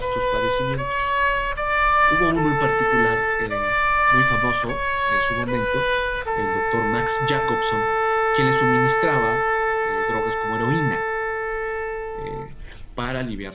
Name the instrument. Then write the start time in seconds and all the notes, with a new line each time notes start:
oboe
0.00 B4
0.77 C#5
1.56 D5
2.35 A4
3.49 D5
4.68 C#5
5.46 B4
6.26 A4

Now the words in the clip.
sus padecimientos. Hubo uno en particular eh, muy famoso en su momento, el doctor Max Jacobson, quien le suministraba eh, drogas como heroína para aliviar